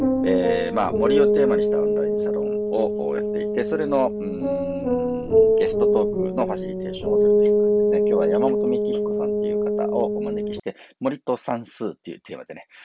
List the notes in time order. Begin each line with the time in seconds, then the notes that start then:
0.00 C4
0.42 A#3
0.90 G#3
4.40 C#4
4.84 B3
5.30 A3
5.72 G#3
6.12 F#3
7.03 G#3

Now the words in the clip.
えーまあ、森をテーマにしたオンラインサロンをやっていて、それの、うーん、ゲストトークのファシリテーションをするという感じですね。今日は山本幹彦さんという方をお招きして、森と算数っていうテーマでね、